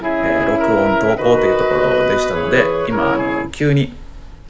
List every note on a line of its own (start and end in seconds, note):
0.00 1.16 C#3
0.00 1.15 E4
0.00 0.59 G#4
0.00 1.16 E5
0.59 1.16 A#4
1.16 1.72 D#3
1.16 2.31 F#4
1.16 2.90 B4
1.16 2.32 D#5
1.72 2.29 B2
2.31 2.88 E3
2.31 2.88 G#4
2.31 3.48 C#5
2.88 3.46 C#3
2.88 3.49 E4
2.88 3.17 A#4
3.17 3.46 G#4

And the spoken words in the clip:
えー録音投稿というところでしたので今あの急に、